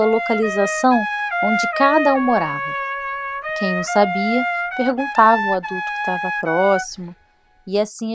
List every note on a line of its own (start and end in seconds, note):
0.00 0.42 F5
0.42 0.85 D#5
0.90 1.31 G#5
1.31 1.72 F5
1.72 2.14 D#5
2.14 3.42 C#5
3.42 3.85 D#5
3.86 4.70 F5
4.70 4.92 F#5
4.97 5.14 G#5
5.14 5.57 A5
5.62 6.45 G#5
6.45 6.88 F#5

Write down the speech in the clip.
a localização onde cada um morava. Quem não sabia, perguntava ao adulto que estava próximo, e assim